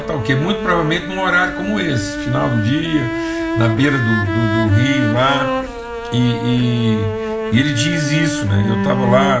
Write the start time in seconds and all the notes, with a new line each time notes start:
0.00 A3
0.99 D4
2.83 E4
3.80 F4
4.26 E4
4.68 D4
5.19 C4
5.64 A#3
6.61 A3
7.53 D4
8.47 G3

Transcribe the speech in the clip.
está o quê? Muito provavelmente num horário como esse, final do dia, na beira do, do, do rio lá, e, e, e, ele diz isso, né? Eu estava lá